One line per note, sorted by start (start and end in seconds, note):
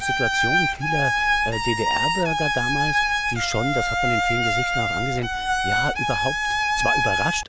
0.00 0.74 G5
0.80 1.52 G#5
1.52 2.25 A#5
2.25 3.35 G#5
3.35 5.21 F5
5.22 5.95 F#5
5.95 7.43 G#5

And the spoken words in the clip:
Situation vieler äh, DDR-Bürger damals, die schon, das hat man in vielen Gesichtern auch angesehen, ja, überhaupt zwar überrascht,